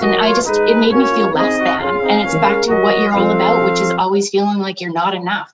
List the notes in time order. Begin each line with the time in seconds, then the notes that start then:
0.00 F#3 F#4 A#4 D#5
0.19 C#5
0.26 F4
0.44 G#3 D#4 G#4 B4
0.89 A#3 C#4 F#4 C#5
1.11 F4
1.31 C4 D#4 G#4
1.38 D#5
1.59 F#4
1.79 C#4 F4 G#4 F5
2.01 C4 D#4
2.23 A#3 C#4 A#4
2.45 G#3
2.67 F#3 F#4 D#5
3.11 F3 C4 A4 F5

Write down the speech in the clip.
And I just, it made me feel less than. And it's yeah. back to what you're all about, which is always feeling like you're not enough.